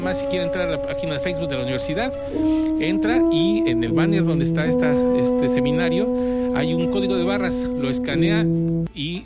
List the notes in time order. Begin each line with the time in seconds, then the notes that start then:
0.00 C#4
2.35 D#4
3.09 E4
3.87 E3
4.63 B3
8.11 E3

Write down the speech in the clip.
más si quiere entrar a la página de Facebook de la universidad, entra y en el banner donde está este seminario hay un código de barras, lo escanea y